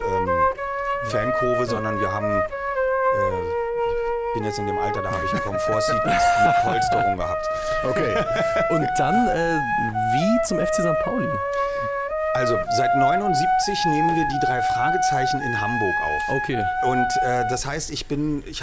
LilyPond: \new Staff \with { instrumentName = "flute" } { \time 4/4 \tempo 4 = 109 ais'8 c''8 cis''4 dis''4 cis''4 | dis''8 cis''8 c''4 ais'2 | gis'4 cis''4 dis''4 f''4 | fis''8 f''8 dis''2 e''4 |
fis''4 gis''4 fis''8 e''8 dis''4 | cis''2 dis''4 f''4 | fis''8. gis''4~ gis''16 fis''2 | gis''2 fis''2 | }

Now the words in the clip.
ähm, Fankurve, sondern wir haben, äh, bin jetzt in dem Alter, da habe ich ein Komfortseat mit, mit Polsterung gehabt. Okay. Und dann, äh, wie zum FC St. Pauli? Also seit 79 nehmen wir die drei Fragezeichen in Hamburg auf. Okay. Und äh, das heißt, ich bin, ich